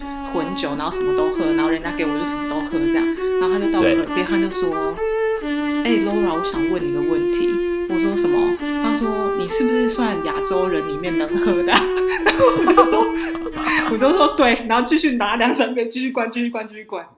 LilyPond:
\new Staff \with { instrumentName = "viola" } { \time 4/4 \tempo 4 = 133 cis'2 fis'4 e'4 | d'2 e'4 fis'4 | e'4 d'8 e'8 fis'8 g'8 a'4 | d'4 e'8 f'8 g'8 e'8 f'4~ |
f'4. e'8 f'4 d'4 | g'4 a'4 g'2~ | g'8 e'8 f'4 fis'4 e'4~ | e'2 dis'4 gis'4 | }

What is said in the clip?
混酒，然后什么都喝，然后人家给我就什么都喝这样，然后他就到我耳边，他就说：“哎，Laura，我想问你个问题。”我说：“什么？”他说：“你是不是算亚洲人里面能喝的？” 然 后我就说：“我就说对。”然后继续拿两三杯，继续灌，继续灌，继续灌。